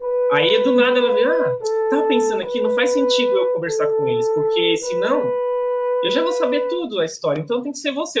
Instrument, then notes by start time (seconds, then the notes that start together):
horn
0.00 B4
1.60 A4
2.43 B4
3.66 A4
4.81 B4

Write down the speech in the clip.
Aí do nada ela veio: "Ah, tava pensando aqui, não faz sentido eu conversar com eles, porque senão eu já vou saber tudo a história, então tem que ser você.